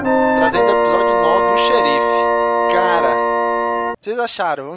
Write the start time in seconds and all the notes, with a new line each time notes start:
0.00 C4 D#4 C5 A5
0.52 A#3 F4 D5 A#5